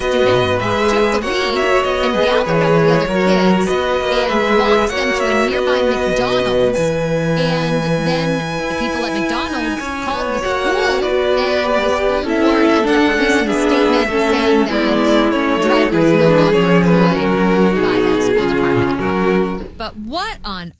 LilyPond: <<
  \new Staff \with { instrumentName = "violin" } { \time 4/4 \tempo 4 = 98 dis''4 e''4 fis''8 e''8 dis''4 | cis''2 dis''4 e''4 | fis''8 e''8 dis''2 gis''4~ | gis''1~ |
gis''4 fis''4 d''2 | e''4 fis''4 e''2 | d''4 cis''4 b'4 cis''8 b'8 | ais'4 gis'2 ais'4 | }
  \new Staff \with { instrumentName = "violin" } { \time 4/4 b'2 cis''4. b'8~ | b'4 ais'4 b'2 | cis''4 b'2.~ | b'1 |
cis''2 b'2 | a'2 gis'4 a'4 | e'4. fis'8 gis'2 | fis'2 f'4 fis'4 | }
  \new Staff \with { instrumentName = "viola" } { \time 4/4 fis'4 gis'4 fis'4. gis'16 a'16 | gis'4 fis'2 gis'4 | fis'2. e'4~ | e'1~ |
e'4 fis'2 g'4 | e'4 d'8 cis'8 d'4 cis'4 | b4 cis'8 dis'8 e'8 d'8 cis'4~ | cis'4 dis'4 cis'2 | }
  \new Staff \with { instrumentName = "cello" } { \time 4/4 b4 gis4 ais4 b4 | e4 fis4 b8 ais8 gis4 | ais4 b4 b,4 e4~ | e2 e'4. dis'8 |
cis'8 b8 ais4 b2 | cis'4 d'4 b4 a4 | gis4 a4 e4 f4 | fis4 b,4 cis4 fis4 | }
>>